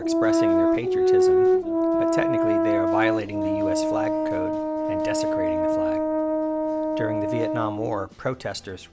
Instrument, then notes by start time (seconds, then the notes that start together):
horn
0.00 E4
0.83 F#4
1.61 E4
3.24 D#4